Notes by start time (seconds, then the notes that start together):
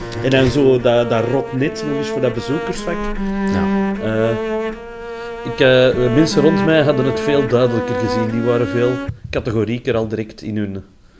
0.00 A#2
0.80 A#3
1.58 A3
2.35 A#3
2.76 G#3
3.16 G3
3.97 A3
4.73 A#3
5.92 A3
6.30 G3
6.70 A3
7.51 B3
8.30 C#4